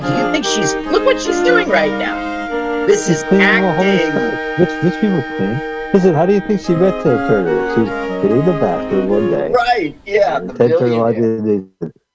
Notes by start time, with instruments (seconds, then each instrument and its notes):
0.00 bassoon F3, viola D4 G#4, clarinet F5
0.40 bassoon D#3, viola D#4 G4, clarinet G5
0.84 bassoon G#3, viola G#4, clarinet C5
1.24 viola D4 F4, clarinet F5
1.46 bassoon F3
1.65 bassoon G3, viola D#4 A#4, clarinet D#5
1.89 clarinet F5
2.05 bassoon G#3
2.11 viola C5
2.47 bassoon A#3, viola D4 A#4
2.89 bassoon D#3, viola D#4, clarinet G5
6.63 bassoon C4, viola G#4, clarinet D#5
7.03 viola C#4, bassoon C#4, clarinet F5
7.43 bassoon A#3, viola F#4, clarinet F#5
7.68 viola G#4
7.85 bassoon G#3, viola A#4, clarinet F5
8.07 bassoon F#3, clarinet D#5
8.27 bassoon G#3, viola G#4
8.67 bassoon G#2, viola C4
8.89 viola F#4
9.08 bassoon C#3, viola G#3 F4, clarinet C#5